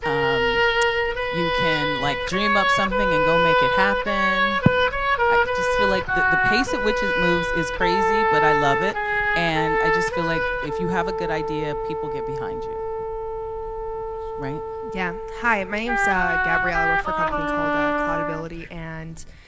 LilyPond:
\new Staff \with { instrumentName = "oboe" } { \time 4/4 \tempo 4 = 104 ais'2 b'2 | cis''4 b'2 cis''4 | b'8 cis''8 ais'8 b'4 fis'4 b'8~ | b'4. a'2 gis'8~ |
gis'8 a'4 b'4 a'4.~ | a'1~ | a'2.~ a'8 g'8 | fis'4 g'8 dis'8 d'2 | }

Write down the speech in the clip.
Um, you can like dream up something and go make it happen. I just feel like the, the pace at which it moves is crazy, but I love it. And I just feel like if you have a good idea, people get behind you. Right? Yeah. Hi, my name's uh, Gabrielle. I work for a company called uh, Cloudability, and